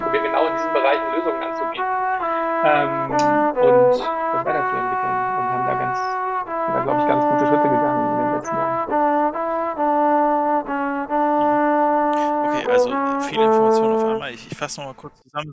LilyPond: \new Staff \with { instrumentName = "trombone" } { \time 4/4 \tempo 4 = 135 e'1 | fis'4 e'2 d'4 | b4 e'4 fis'2~ | fis'2~ fis'8 e'4 d'8~ |
d'2. e'4 | d'4 e'4 d'2 | cis'4 d'2.~ | d'8 b8 cis'4 a2 | }